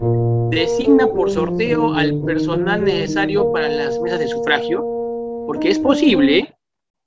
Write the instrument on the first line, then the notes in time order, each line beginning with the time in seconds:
tuba
0.00 A#2
0.56 A#3
0.83 A3
1.13 G3
1.35 F3
1.67 D#3
1.93 D3
2.22 D#3
2.52 F3
2.78 G3
3.05 D#3
3.35 A#3
5.55 D#4
5.83 D4
6.12 C4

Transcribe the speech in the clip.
designa por sorteo al personal necesario para las mesas de sufragio, porque es posible